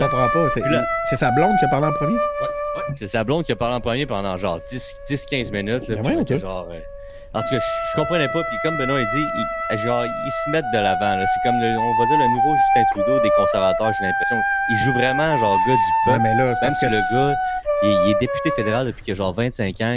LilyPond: \new Staff \with { instrumentName = "flute" } { \time 4/4 \tempo 4 = 102 d''4 e''4 fis''4 d''4~ | d''4 cis''2.~ | cis''1~ | cis''8 e''2.~ e''8~ |
e''2 fis''2 | a''4 g''4 d''4 e''8 g''8~ | g''2 a''4. g''8 | fis''2 d''4 cis''4 | }